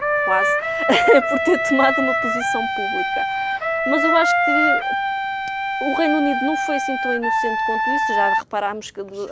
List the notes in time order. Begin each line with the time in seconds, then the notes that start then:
0.00 D5
0.61 E5
0.92 F5
1.21 E5
2.39 G5
3.60 E5
4.20 F5
4.81 G5
7.22 A5